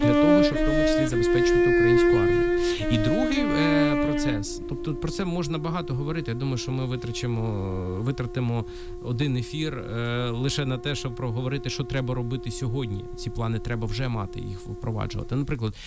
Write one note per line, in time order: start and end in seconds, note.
0.00 0.53 D4
0.53 1.09 D#4
1.12 2.78 F4
2.79 3.34 D#4
3.34 4.43 D4
4.43 15.55 F4